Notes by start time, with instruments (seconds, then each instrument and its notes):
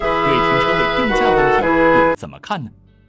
0.00 bassoon E3, clarinet G#4, oboe B4, flute E5
1.08 bassoon D#3, clarinet F#4, flute F#5
1.36 oboe A4
1.61 bassoon E3, clarinet E4, oboe G#4, flute B4